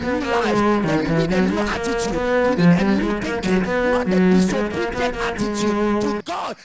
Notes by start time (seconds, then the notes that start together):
0.03 B3
0.23 A#3
0.42 G#3
0.84 D#3
1.07 E3
1.29 F#3
1.50 G#3
1.72 A#3
2.14 B3
2.57 F3
2.77 G3
3.01 G#3
3.23 A#3
3.42 F#3
3.64 B3
4.05 F#3
4.51 G#3
4.71 A#3
4.93 B3
5.14 A#3
5.37 G#3